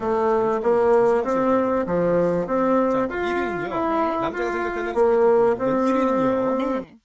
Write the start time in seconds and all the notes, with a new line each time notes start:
0.00 A3
0.62 A#3
1.24 C4
1.86 F3
2.46 C4
3.09 F4
3.69 E4
4.32 F4
4.94 A#3
5.58 C4